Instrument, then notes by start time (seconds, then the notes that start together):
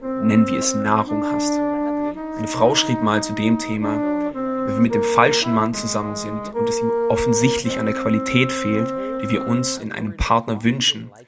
bassoon
0.00 C4
1.06 D4
2.14 D#4
3.80 D4
4.33 C4
4.89 A#3
5.41 E4
5.72 G#3
6.53 A#3
7.63 C4